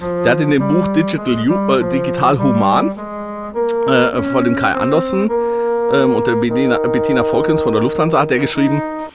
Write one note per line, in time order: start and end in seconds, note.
0.00 0.56 F3
0.58 1.16 G3
1.16 1.45 G#3
1.47 1.76 G3
1.79 2.37 F3
2.37 2.95 G3
2.95 3.53 G#3
3.53 4.12 A#3
4.12 4.71 C#4
4.72 5.28 C4
5.28 6.45 A#3
6.47 8.53 D#3
8.54 9.09 D#4